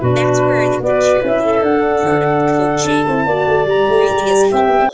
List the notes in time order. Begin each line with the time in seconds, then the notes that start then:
0.00 B2 D4 F#4 B4
0.80 B3 F#4 B4 D5
1.22 C#4 E4 E5
1.43 A4
1.61 D4 F#5
2.02 D3
2.84 D4 A5
3.07 C4 E4
3.25 A#3 F#4 D5
3.47 A3
3.65 G3 G4 A#5
3.88 A3
4.10 G3
4.50 C4 E5 G5
4.68 B3
4.81 C4